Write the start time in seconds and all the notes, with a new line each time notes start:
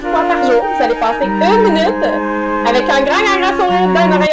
0.00 D4 F4 A#4 F5
0.59 D#4 G5
0.94 G#5
1.20 G3 A#5
1.84 G#3 C5 G#5
3.05 C#4 F4 C#5
3.68 F#3 F#4 A#5
3.96 F4